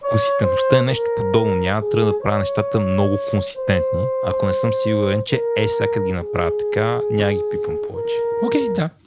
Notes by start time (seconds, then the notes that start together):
0.01 C#5
0.41 C5
0.87 A#4
1.78 G#4
2.20 C#5
3.55 C5
5.29 A#4
6.18 G#4
7.93 A#4